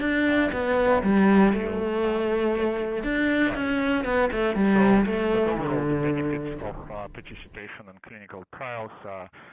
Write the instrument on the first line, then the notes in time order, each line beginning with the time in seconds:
cello
0.00 D4
0.52 B3
1.03 G3
1.53 A3
3.03 D4
3.54 C#4
4.04 B3
4.32 A3
4.55 G3
5.06 A3
5.57 D3